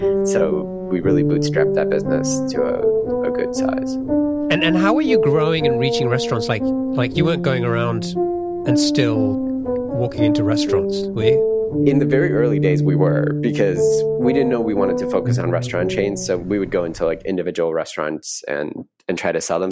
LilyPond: \new Staff \with { instrumentName = "tuba" } { \time 4/4 \tempo 4 = 118 g4 fis4 d4 g4 | c'4 b8 a8 b4 c'4 | d'4 dis'4 a4 ais4~ | ais4 c'4 f2 |
f'4 d'4 c'4 b8 cis'8 | d'4 g4 a4 d4~ | d2. a4 | ais4 b4 b,4 fis4 | }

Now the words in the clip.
So we really bootstrapped that business to a, a good size. And and how are you growing and reaching restaurants? Like like you weren't going around and still walking into restaurants, were you? In the very early days, we were because we didn't know we wanted to focus on restaurant chains. So we would go into like individual restaurants and and try to sell them.